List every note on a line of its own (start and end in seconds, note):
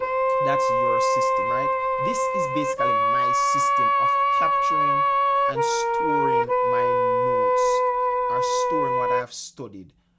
0.00 2.76 C5
2.76 5.53 C#5
5.53 6.46 A#4
6.46 9.23 B4